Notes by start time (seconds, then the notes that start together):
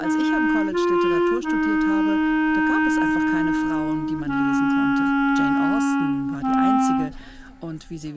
0.00 D#4
0.70 F4
1.41 D#4
4.25 C#4
6.38 C4